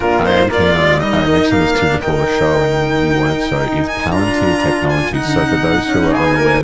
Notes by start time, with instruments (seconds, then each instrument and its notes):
0.00 bassoon A#2, cello D4, flute F4, violin A#4
0.24 cello D#4, violin C5
0.48 bassoon A#3, cello F4, flute A#4, violin D5
0.78 bassoon G#3
0.99 bassoon G3, cello D#4, violin D#5
1.25 bassoon D#3
1.49 bassoon A#3, violin F5
1.77 cello D4
2.00 bassoon D#3, cello D#4, violin G5
3.50 bassoon D#4
3.87 violin G#5
4.10 bassoon D4, cello F4, violin A#5
4.89 violin G#5
5.12 cello D#4, bassoon D#4, violin F#5
5.86 bassoon C#4
6.11 bassoon B3, flute G#4, violin G#5
6.35 bassoon A#3, flute A#4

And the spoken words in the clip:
I am keen on, and I mentioned this to you before the show, and you weren't so, is Palantir Technologies. So, Mm. for those who are unaware,